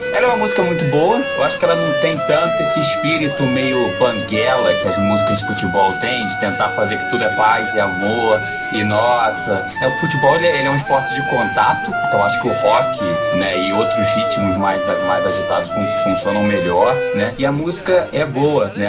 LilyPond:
\new Staff \with { instrumentName = "clarinet" } { \time 4/4 \tempo 4 = 111 b'2 cis''4 d''4 | e''2 cis''2 | d''4 e''4 fis''2~ | fis''1~ |
fis''2 a''2 | g''2 f''4 e''4 | d''4 e''2 d''4~ | d''4 e''4 c''4 b'4 | }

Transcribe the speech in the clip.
Ela é uma música muito boa. Eu acho que ela não tem tanto esse espírito meio banguela que as músicas de futebol têm, de tentar fazer que tudo é paz e amor e nossa. É, o futebol ele, é- ele é um esporte de contato, então acho que o rock né, e outros ritmos mais, mais agitados fun- funcionam melhor, né? E a música é boa, né?